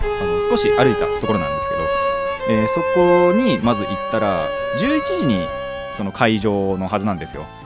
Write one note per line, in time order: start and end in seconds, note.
0.02 1.22 G#4
1.22 2.39 C#5
2.39 3.59 C5
3.63 6.01 C#5